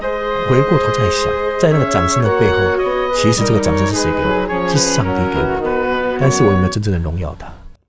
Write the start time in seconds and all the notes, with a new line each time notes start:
0.00 G#3 G#4 C5 D#5
1.68 C#4 C#5 E5
2.23 A#3 F#4 F#5
2.78 B3 D#5
3.08 G#4 B4
3.35 G3 D#4 A#4
3.64 C#5
3.93 G#3 G#4 B4
4.22 F#3
4.48 F3 C#4 C#5
4.75 B4
5.03 F#3 F#4 A#4
5.32 E3
5.57 D#3 B3
5.64 B4
5.89 B2
6.17 F#2 C#5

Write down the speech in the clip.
回过头再想，在那个掌声的背后，其实这个掌声是谁给我的？是上帝给我的。但是我有没有真正的荣耀他？